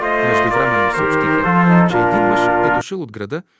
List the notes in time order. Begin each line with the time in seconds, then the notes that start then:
0.00 A3 F4 C5 D#5
0.48 A#3 A#4 D5
0.93 D#3 G4 C5
1.43 F3 F4 A4
1.67 D#4
1.89 A#2 D4 F4 A#4